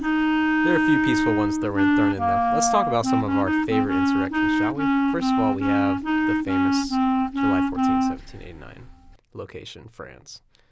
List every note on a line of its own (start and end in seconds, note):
0.00 1.71 D#4
1.72 2.15 D4
2.17 3.02 A#3
3.02 3.23 C4
3.24 3.43 C#4
3.43 3.65 D#4
3.67 3.85 C4
3.85 4.28 C#4
4.29 4.72 D#4
4.74 5.17 C#4
5.17 5.57 C4
5.57 5.99 C#4
6.02 6.43 D#4
6.43 6.86 C#4
6.87 7.30 C4
7.32 7.72 C#4
7.72 8.15 C4